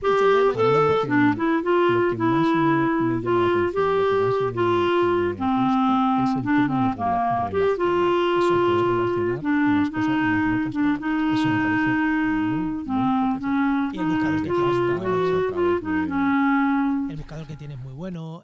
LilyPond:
\new Staff \with { instrumentName = "clarinet" } { \time 4/4 \tempo 4 = 112 g'4 a'4 d'8 e'8 f'4 | e'2 f'4 g'4~ | g'8 f'4. c'2 | d'8 c'8 ais4 g'8 f'4.~ |
f'4. d'4 dis'4. | d'8 dis'2.~ dis'8 | c'4 cis'4 dis'4 f'4 | fis'4 f'8 dis'8 cis'2 | }